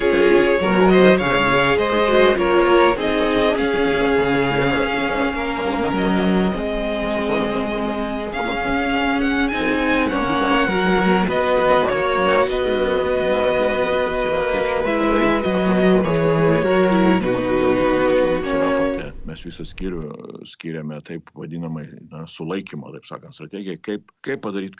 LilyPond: <<
  \new Staff \with { instrumentName = "violin" } { \time 4/4 \tempo 4 = 101 cis''4. dis''8 f''4 dis''4 | cis''4 dis''4 f''2~ | f''2 dis''2~ | dis''2 f''4. fis''8 |
gis''4 fis''2 dis''4 | cis''4 dis''2.~ | dis''4 e''4 dis''4 cis''4~ | cis''4 b'2 cis''4 | }
  \new Staff \with { instrumentName = "violin" } { \time 4/4 gis'4 ais'8 c''8 cis''4 c''4 | ais'4 gis'2.~ | gis'4 ais'2 gis'4~ | gis'1~ |
gis'4 cis''4 ais'4 b'4 | cis''4 b'2.~ | b'1 | ais'4 fis'2. | }
  \new Staff \with { instrumentName = "viola" } { \time 4/4 f'4 fis'4 gis'4. fis'8 | f'4 dis'4 cis'2~ | cis'2. c'4~ | c'2 cis'2 |
dis'4 cis'4 fis'2~ | fis'1~ | fis'4 e'4 fis'4 gis'4 | fis'8 e'8 dis'2 cis'4 | }
  \new Staff \with { instrumentName = "cello" } { \time 4/4 cis'4 fis4 cis4 gis4 | ais4 c'4 cis'4 cis4 | cis'4 ais4 fis4 gis4~ | gis2 cis'2 |
c'4 ais4 fis4 b4 | ais4 b2. | ais4 gis4 fis4 e4 | fis4 b,4 b4 ais4 | }
>>